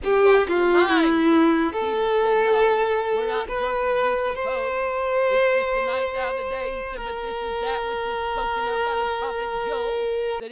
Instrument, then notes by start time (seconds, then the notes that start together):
violin
0.04 G4
0.48 F4
0.88 E4
1.72 A4
3.48 B4
4.35 C5
6.96 A#4